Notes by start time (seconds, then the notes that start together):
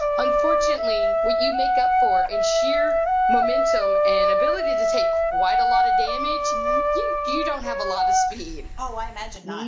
0.00 D5
0.76 E5
1.51 F#5
2.30 E5
3.05 F#5
3.42 E5
3.80 D5
4.56 E5
5.31 F#5
6.06 D5
7.63 C#5
7.95 F#5